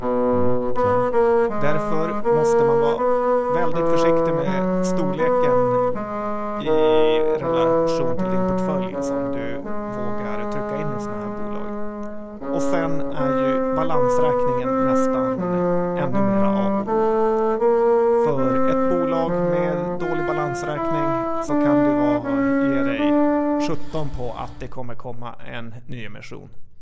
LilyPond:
\new Staff \with { instrumentName = "bassoon" } { \time 4/4 \tempo 4 = 81 b,4 b8 ais8 gis4 ais4 | b4 e4 fis4 b4 | gis4 dis4 e4 fis4 | cis4 gis2.~ |
gis8. cis4 c'4 b4 c'16~ | c'8. f4 g4 a4 ais16~ | ais8. c'4~ c'16 f4 f'4 | e'4 d'4 cis'4 d'4 | }